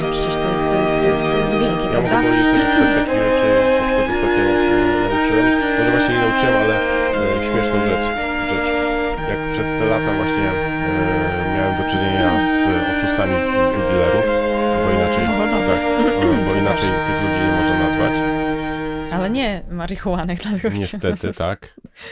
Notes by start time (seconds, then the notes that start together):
0.00 D#3 A#3 G4 D#5
2.05 D#4 A#4 G5
2.56 D4
3.06 C4 C5 G#5
4.07 D4 F4 A#4
5.10 D#4 G5
5.59 D4
6.09 C4 C5
6.62 A#3
7.12 G#3 F5
8.15 A#3 D4 A#4
9.15 D#3 D#4 G5
12.20 D#4
12.72 D4
13.22 C4 C5
13.75 A#3
14.22 G#3 F5
15.25 A#3 D4 A#4
16.29 D#3 D#4 G5